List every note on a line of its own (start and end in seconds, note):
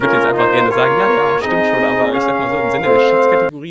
0.00 1.43 A#3
0.00 0.32 C#4
0.00 0.71 F4
0.00 0.35 A#4
0.32 0.67 D#4
0.32 0.70 C5
0.70 1.41 F4
0.70 1.41 A#4
0.70 1.40 C#5
1.40 2.12 C4
1.40 2.10 D#4
1.40 2.47 G#4
1.40 2.11 D#5
2.10 2.81 C#4
2.10 2.83 C#4
2.10 3.49 F5
2.47 2.82 A#4
2.82 3.49 A3
2.82 3.49 C4
2.82 3.49 C5